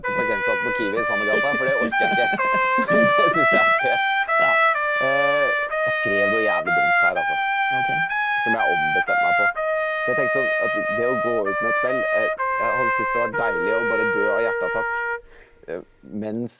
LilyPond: \new Staff \with { instrumentName = "trumpet" } { \time 4/4 \tempo 4 = 126 b'2 d''2 | g''4 c''4 d''4 e''4 | g''4 e''4 d''2 | dis''2 f''4 g''4~ |
g''4 gis''4 g''4 f''4 | dis''1 | d''4 dis''4 c''2 | ais'1 | }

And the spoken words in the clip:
ut på parkeringsplassen på Kiwi i Sandegata, for det orker jeg ikke. det syns jeg er pes. Ja. Eh, jeg skrev noe jævlig dumt her, altså. Okay. Som jeg ombestemte meg på. For jeg tenkte sånn at det å gå ut med et spill Jeg, jeg hadde syntes det var deilig å bare dø av hjerteattakk eh, mens